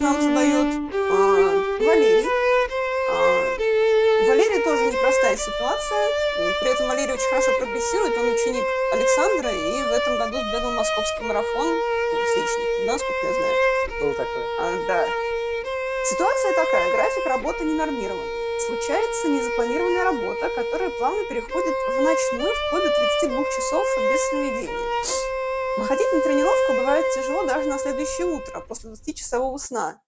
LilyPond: \new Staff \with { instrumentName = "violin" } { \time 4/4 \tempo 4 = 67 d'4 g'4 a'8 b'8 c''4 | a'4 ais'8 c''8 d''2 | c''8 ais'4 c''4 d''4 dis''8~ | dis''8 ais'2 c''4 ais'8~ |
ais'4. c''2 ais'8~ | ais'1 | c''4 d''4 c''4. ais'8 | c''1 | }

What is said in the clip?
нам задает а, Валерий. А, Валерий тоже непростая ситуация. При этом Валерий очень хорошо прогрессирует. Он ученик Александра и в этом году сбегал московский марафон с личником, да, насколько я знаю. Был такое. А, да. Ситуация такая. График работы ненормированный. Случается незапланированная работа, которая плавно переходит в ночную вплоть до 32 часов без сновидения. Выходить на тренировку бывает тяжело даже на следующее утро, после 20-часового сна,